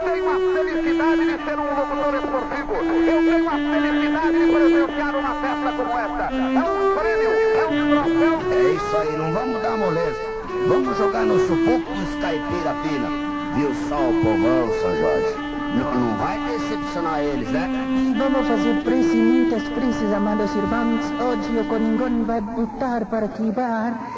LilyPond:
\new Staff \with { instrumentName = "viola" } { \time 4/4 \tempo 4 = 86 fis'4 e'4 d'2 | e'4 d'4 e'4 d'4~ | d'4 c'8 g'8 a'4 d'8 e'8 | fis'8 gis'8 a'2 fis'8 g'8 |
fis'8 e'8 d'2. | e'4 a'4 d'2~ | d'4 c'4 d'4 e'4 | d'1 | }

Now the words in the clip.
tenho a felicidade de ser um locutor esportivo. Eu tenho a felicidade de presenciar uma festa como esta. É um prêmio, é um troféu É isso aí, não vamos dar moleza. Vamos jogar no sufoco dos caipira fina. Viu só o povão, São Jorge? Não, não vai decepcionar eles, né? E vamos fazer prece, muitas preces, amados irmãos. Hoje o Coringão vai botar para quebrar